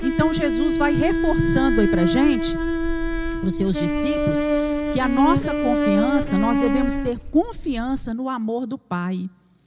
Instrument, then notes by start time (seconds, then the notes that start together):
viola
0.00 E4
3.72 D4
5.00 C#4
5.43 D4
6.27 C#4